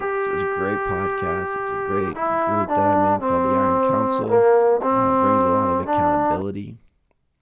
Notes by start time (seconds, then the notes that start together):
0.00 G4
2.15 E4
2.68 D4
3.19 C4
4.27 A#3
4.82 C4
5.85 D4